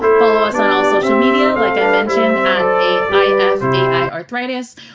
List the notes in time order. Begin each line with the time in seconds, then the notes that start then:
0.00 A3 E4 A4 C5
0.51 B3 D4 G4 D5
1.01 C4 E5
1.53 A3 A4 F5
1.76 D4 B4
2.05 G3 E4 C5 E5
2.32 C4
2.55 F#3 A4 D5
3.09 G3 G4 B4
3.59 C3 E4 G4 C5